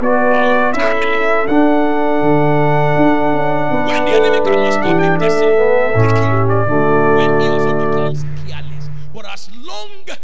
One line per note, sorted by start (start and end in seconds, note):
0.00 0.73 B3
0.00 0.73 F#4
0.00 0.74 B4
0.00 0.72 D5
0.72 1.47 C#4
0.72 1.48 E4
0.72 1.46 E5
0.79 3.71 A4
1.47 2.21 D4
1.47 5.55 D4
1.47 4.43 F#5
2.21 2.95 D3
2.96 3.33 D4
3.33 3.70 C#4
3.71 4.08 B3
3.71 4.81 B4
4.09 4.44 A3
4.44 4.81 G3
4.44 4.81 E5
4.81 5.20 E3
4.81 5.17 G4
4.81 4.99 F#5
4.99 5.17 G5
5.17 5.94 A3
5.17 6.28 A4
5.17 6.48 E5
5.55 5.92 B3
5.94 6.66 A2
5.94 6.66 C#4
6.29 6.66 G4
6.48 8.15 D5
6.66 8.15 D3
6.66 8.14 A3
6.66 8.18 F#4